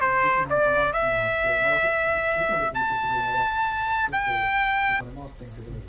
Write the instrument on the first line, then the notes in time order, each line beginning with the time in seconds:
trumpet
0.00 C5
0.49 D5
0.93 E5
2.74 A5
4.11 G5